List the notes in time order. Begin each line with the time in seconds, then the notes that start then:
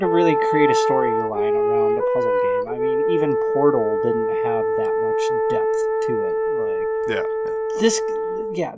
0.01 A4
1.34 G#4
1.99 B4
2.67 A4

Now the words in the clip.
to really create a storyline around a puzzle game. I mean, even Portal didn't have that much depth to it. Like Yeah, yeah. this yeah